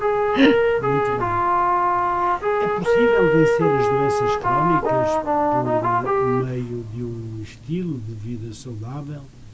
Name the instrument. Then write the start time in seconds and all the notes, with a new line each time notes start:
trombone
0.00 G#4
0.41 A#4
0.82 G#4
1.20 F4
2.41 G#4
2.84 A#4
3.60 G#4
4.43 F4
4.84 D#4
5.25 D4
5.65 D#4
5.83 F4
6.05 G4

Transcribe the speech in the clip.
Muito bem. É possível vencer as doenças crónicas por eh, meio de um estilo de vida saudável